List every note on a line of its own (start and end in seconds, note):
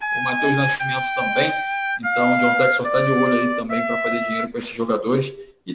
0.00 0.78 G#5
0.78 2.01 G5
2.02 2.83 F5
2.83 3.65 D5
3.69 4.51 E5